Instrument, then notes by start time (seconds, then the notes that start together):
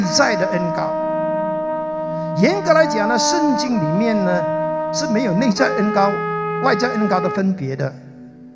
trombone
0.00 D#4
2.78 D4
3.70 D#4
5.56 G#4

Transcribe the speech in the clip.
在的恩高。严格来讲呢，圣经里面呢是没有内在恩高、外在恩高的分别的，